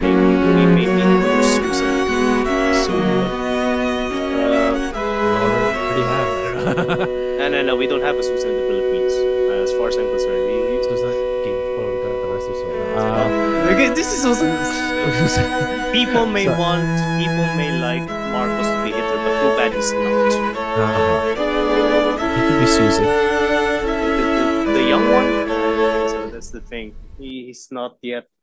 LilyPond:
<<
  \new Staff \with { instrumentName = "violin" } { \time 4/4 \tempo 4 = 73 fis'4 cis''4 fis''4 e''8 dis''8~ | dis''4. e''16 fis''16 e''2 | dis''1~ | dis''1 |
e''4 fis''2. | gis''2 e''4 cis''4 | b'4 cis''4 d''4 e''4 | fis''4 e''4 d''4 cis''4 | }
  \new Staff \with { instrumentName = "violin" } { \time 4/4 cis'4 fis'2.~ | fis'2 b'4 cis''4 | b'1~ | b'1~ |
b'1~ | b'2. a'4 | b'4 a'4 gis'4 a'4~ | a'2 b'4 a'4 | }
  \new Staff \with { instrumentName = "viola" } { \time 4/4 ais8 gis8 ais8 b8 cis'8 b8 cis'8 ais8 | b4 cis'4 gis'4 fis'4~ | fis'1~ | fis'1 |
e'4 dis'2. | e'1~ | e'2 d'4 e'4 | d'4 e'2. | }
  \new Staff \with { instrumentName = "cello" } { \time 4/4 fis8 f8 fis8 gis8 ais8 gis8 ais8 fis8 | b4 ais4 gis4 ais4 | b1~ | b2.~ b8 a8 |
gis8 cis'8 b2. | e2 gis4 a4 | gis4 a4 b4 cis'4 | d'4 cis'4 gis4 a4 | }
>>